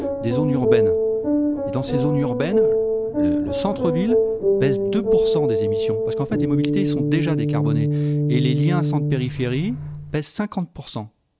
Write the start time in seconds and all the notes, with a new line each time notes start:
0.00 C#4
0.30 B3
0.62 A3
1.23 D4
1.55 C#4
1.88 B3
2.50 A3
3.13 D4
3.46 C#4
3.78 B3
4.07 A3
4.41 G3
5.03 A3
6.32 D3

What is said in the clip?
des zones urbaines. Et dans ces zones urbaines, le, le centre-ville pèse 2% des émissions. Parce qu'en fait, les mobilités sont déjà décarbonées. Et les liens centre-périphérie pèsent 50%.